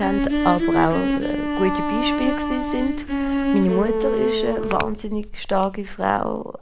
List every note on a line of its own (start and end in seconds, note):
0.00 0.30 C#4
0.30 0.59 D4
0.59 0.90 E4
0.91 1.21 C#4
1.21 3.06 D4
3.08 3.67 C#4
3.67 4.91 A3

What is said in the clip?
haben, aber auch äh, gute Beispiele sind. Meine Mutter ist eine wahnsinnig starke Frau,